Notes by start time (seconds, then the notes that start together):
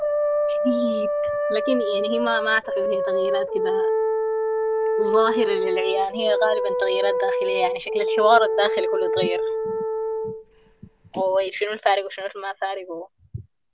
0.00 D5
2.63 C#5
3.47 A4
6.09 B4
7.85 A4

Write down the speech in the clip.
شديد. لكن يعني هي ما ما أعتقد هي تغييرات كده ظاهرة للعيان. هي غالبا تغييرات داخلية يعني شكل الحوار الداخلي كله يتغير. وشنو الفارق وشنو ما فارق.